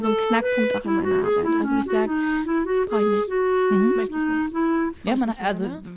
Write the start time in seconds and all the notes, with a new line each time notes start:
0.00 A4
0.41 B4
0.84 E4
1.02 F#4
1.23 G#4
1.43 E4
1.63 C#4
1.85 F#4
2.05 D#4
2.44 E4
2.65 F#4
2.87 G#4
3.27 F#4
4.08 D#4
4.51 E4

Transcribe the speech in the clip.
so ein Knackpunkt auch in meiner Arbeit. Also ich sage, brauche ich nicht. Mhm. Möchte ich nicht. Ja, man, also mehr, ne?